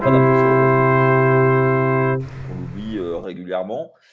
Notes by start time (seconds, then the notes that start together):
0.00 C3 E4 G4 C5